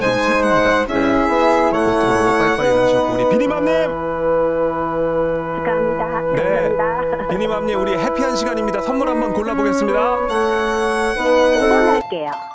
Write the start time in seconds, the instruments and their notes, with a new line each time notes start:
0.00 bassoon G#3, horn D#4, flute C5, violin G#5
0.42 violin F#5
0.87 bassoon C#4, horn E4, flute G#4, violin E5
1.28 bassoon B3
1.71 bassoon A3, flute C#5, violin F#5
2.57 bassoon B3, horn D#4, flute B4
3.44 bassoon E3, horn E4, violin G#5
7.72 bassoon E4
9.00 bassoon D#4
9.44 bassoon C#4, flute C#5
9.86 bassoon B3
10.28 bassoon A3, violin F#5
11.14 bassoon B3, horn D#4, flute B4
11.59 bassoon C4, flute A4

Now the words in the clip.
좀 슬픕니다. 네. 오토로 빠이빠이를 하셨고 우리 비니맘님, 축하합니다. 네. 감사합니다. 비니맘님 우리 해피한 시간입니다. 선물 한번 골라보겠습니다. 5번 할게요.